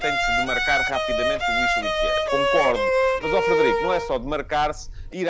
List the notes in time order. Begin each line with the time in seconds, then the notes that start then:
0.00 F5
0.46 F#5
0.93 D#5
1.39 F5
1.82 D#5
2.28 C#5
2.74 C5
3.20 A#4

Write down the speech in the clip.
tem de se demarcar rapidamente o Luís Felipe Vieira. Concordo. Mas, ó Frederico, não é só demarcar-se, ir